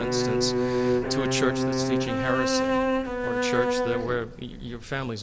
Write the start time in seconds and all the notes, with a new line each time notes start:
0.00 B2
1.05 C3
2.07 C4
3.05 B3